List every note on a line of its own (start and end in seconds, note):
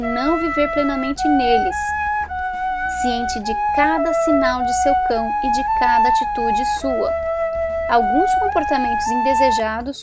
0.01 1.14 E5
1.16 1.69 F#5
1.69 2.26 G#5
2.27 3.41 F#5
3.42 3.96 G#5
3.96 4.53 E5
4.55 5.11 F#5
5.13 5.67 G#5
5.67 6.22 A5
6.22 6.79 G#5
6.80 7.93 E5
7.93 8.48 F#5
8.48 9.04 G#5
9.04 9.60 A5